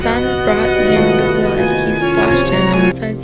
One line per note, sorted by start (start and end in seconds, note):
0.00 2.00 B3
0.00 1.99 F#4
0.00 2.01 D#5
0.00 1.54 F#5
1.57 2.51 G#5
1.99 2.48 C#4
1.99 2.46 F4
1.99 2.92 C#5
2.48 2.92 F#3
2.48 2.72 F#4
2.48 2.72 A#5
2.72 2.92 F4
2.72 2.92 G#5